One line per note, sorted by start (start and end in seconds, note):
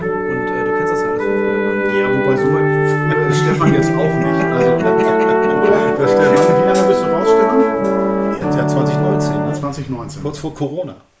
0.00 1.20 F#3
0.00 4.21 D4
0.00 1.80 A4
0.00 1.19 A4
1.19 2.39 G3
1.19 2.37 B4
1.80 3.00 G4
2.37 3.59 D3
2.37 3.57 A4
3.00 3.60 F#4
3.60 4.80 E3
3.60 5.41 E4
3.60 4.78 G4
4.21 4.50 C#4
4.51 4.79 B3
4.78 5.99 F#3
4.78 5.99 A3
4.78 5.98 F#4
5.41 6.59 D4
5.99 7.19 G3
5.99 7.21 B3
5.99 8.41 E4
6.59 6.89 C#4
6.91 7.18 B3
7.18 8.38 A3
7.18 7.78 A3
7.18 8.38 C#4
7.78 8.38 G3
8.38 9.61 D3
8.38 9.59 F#3
8.38 9.59 A3
8.38 9.62 D4